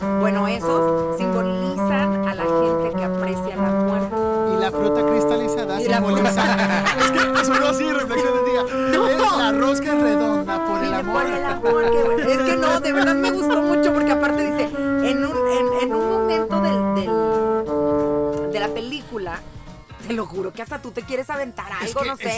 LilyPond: \new Staff \with { instrumentName = "bassoon" } { \time 4/4 \tempo 4 = 102 g4 e4 fis4 g4 | e4 fis4 g4 a4 | d2 g4.~ g16 c'16~ | c'4.~ c'16 b4 c'4 cis'16~ |
cis'8. d'4 e'4 f'4 ais16~ | ais8. c'4 cis'4 d'4~ d'16~ | d'4 cis'4 b4 a4 | g4 a4 d2 | }